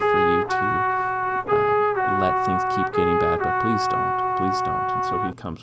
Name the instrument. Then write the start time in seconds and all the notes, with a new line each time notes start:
trombone
0.00 G#4
0.48 F#4
1.48 G#4
1.95 F#4
2.92 G#4
3.39 F#4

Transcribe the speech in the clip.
for you to uh, let things keep getting bad, but please don't. Please don't. And so he comes